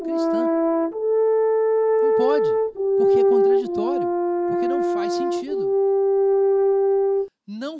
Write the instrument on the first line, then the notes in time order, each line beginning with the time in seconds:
horn
0.00 E4
0.91 A4
2.75 G4
3.63 F4
5.47 G4